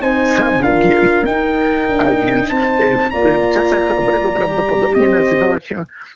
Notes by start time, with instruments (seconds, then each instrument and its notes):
0.00 tuba C4, viola D#4, horn C5, trumpet G#5
0.62 tuba D4, viola F4, horn A#4, trumpet F5
1.25 viola D#4, tuba D#4, trumpet G5
1.88 tuba D4
2.48 tuba C4, horn C5, trumpet A5
3.10 tuba A#3, viola F4, horn D5, trumpet A#5
4.34 tuba G3, viola G4
4.93 tuba C4, horn C5, trumpet D#5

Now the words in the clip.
za Bugiem. A więc y, w, w czasach Chrobrego prawdopodobnie nazywała się